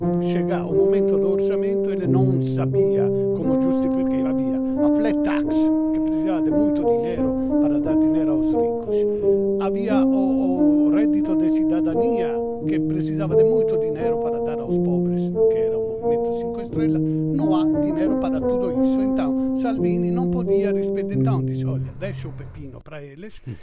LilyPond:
\new Staff \with { instrumentName = "tuba" } { \time 4/4 \tempo 4 = 88 f4 g2 c4 | g4 c'2 d'4 | dis'4. d'8 ais8 c'8 d'8 dis'8~ | dis'8 ais8 gis8 g4 c'4 d'8~ |
d'8 dis'4 ais4 dis4 a8~ | a8 ais4 f4 a4 ais8~ | ais8 dis4 dis'8 d'16 dis'16 c'8 b8 c'8~ | c'4 f4 g4 c4 | }